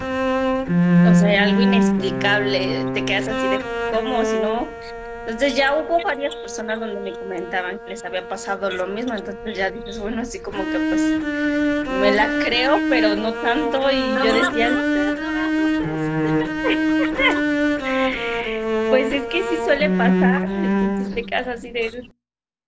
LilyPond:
\new Staff \with { instrumentName = "cello" } { \time 4/4 \tempo 4 = 91 c'4 f4 g4 c4~ | c4 c'8 ais8 a4 ais4~ | ais1~ | ais1 |
dis'4 d'4 c'8 d'8 dis'4 | ais4 c'4 d'4 dis'4 | dis4 dis'4 d'4 c'8 ais8 | a4 ais4 fis4 g4 | }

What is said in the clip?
O sea, algo inexplicable, te quedas así de, ¿cómo? Si no, entonces ya hubo varias personas donde me comentaban que les había pasado lo mismo, entonces ya dices, bueno, así como que pues me la creo, pero no tanto y no yo me decía... asustes, no me asustes. pues es que sí suele pasar, entonces te quedas así de,